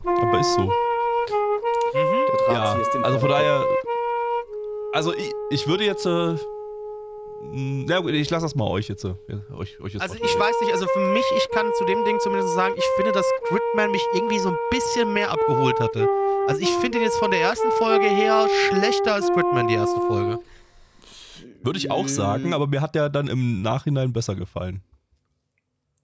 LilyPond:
\new Staff \with { instrumentName = "saxophone" } { \time 4/4 \tempo 4 = 94 f'4 ais'4 gis'8 ais'8 c''4 | cis''4 c''4 ais'4 gis'4~ | gis'1~ | gis'1 |
ais'4 c''4 ais'2 | c''4 ais'2. | a'4 g'4 f'8 ais'4 a'8 | g'2 f'2 | }